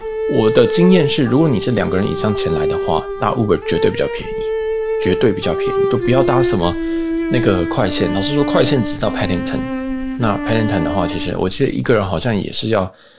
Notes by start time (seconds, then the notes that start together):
0.00 A4
1.24 G4
3.61 A4
3.91 A#4
4.22 A4
5.41 G4
5.99 F4
6.61 E4
7.79 D4
9.01 C4
10.19 D4